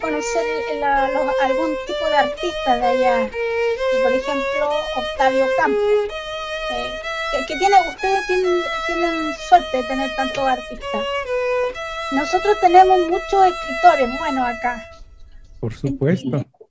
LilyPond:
\new Staff \with { instrumentName = "violin" } { \time 4/4 \tempo 4 = 128 ais'2 c''2 | d''4 dis''4 c''4 ais'4 | c''4 cis''4 dis''4 c''4 | gis'4 dis''2 e''4 |
fis''4 gis''4 e''2 | dis''2. cis''4 | b'4 e''2 dis''4 | e''1 | }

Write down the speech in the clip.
conocer algún tipo de artista de allá, por ejemplo, Octavio Campos. Que tiene, ustedes tienen, tienen suerte de tener tantos artistas. Nosotros tenemos muchos escritores bueno, acá. Por supuesto.